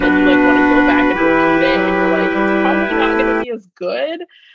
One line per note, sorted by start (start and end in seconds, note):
0.00 1.14 B2
0.00 1.14 D4
0.00 1.15 F#4
0.00 3.44 B4
1.14 1.73 E3
1.14 3.44 E4
1.14 3.44 G4
1.73 2.31 F#3
2.32 2.88 G3
2.88 3.44 A3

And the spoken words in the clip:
then you like want to go back and repeat it and you're like, it's probably not going to be as good.